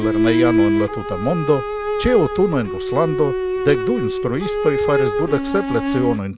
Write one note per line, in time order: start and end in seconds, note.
0.00 0.87 E4
0.87 2.64 G#4
2.65 4.40 F#4
4.40 5.27 G#4
5.27 6.16 C#4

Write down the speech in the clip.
lernejano en la tuta mondo, ĉe aŭtuno en Ruslando, dek du instruistoj faris dudek sep lecionojn